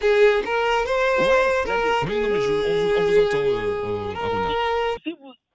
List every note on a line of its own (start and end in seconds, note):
0.01 0.43 G#4
0.45 0.85 A#4
0.85 1.65 C5
1.65 2.06 A#4
2.07 4.14 G#4
4.14 4.97 A#4